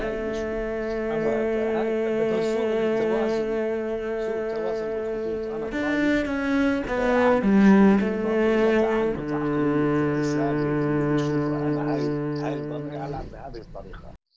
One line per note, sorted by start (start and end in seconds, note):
0.00 5.71 A3
5.72 6.25 D4
6.25 6.82 C#4
6.87 7.42 B3
7.42 7.99 G3
8.00 9.14 A3
9.16 13.16 D3